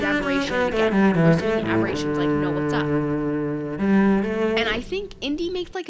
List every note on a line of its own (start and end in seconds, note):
0.00 0.23 D4
0.23 0.46 C#4
0.49 0.72 B3
0.72 0.91 A3
0.91 1.14 G3
1.14 1.38 E3
1.40 1.63 A3
1.63 1.86 A2
1.92 3.78 D3
3.78 4.23 G3
4.23 4.70 A3